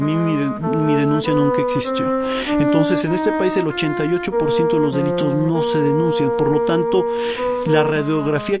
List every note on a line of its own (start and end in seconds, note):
0.00 0.60 G#3
0.61 1.22 A3
1.23 1.83 B3
1.83 2.45 C4
2.45 3.05 D4
3.05 3.66 D#4
3.68 4.29 F4
4.30 4.91 A#3
4.91 5.52 F3
5.52 7.35 A#3
7.35 7.65 B3
7.65 7.94 A#3
7.94 8.54 G#3